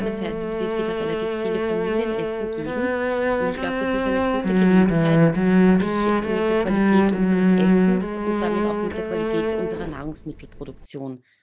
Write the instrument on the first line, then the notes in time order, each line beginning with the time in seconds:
cello
0.00 A3
2.65 B3
3.56 C4
4.44 F#3
4.89 E3
5.35 F#3
5.81 G#3
6.22 A3
6.68 G3
7.11 F#3
8.01 G#3
8.92 A3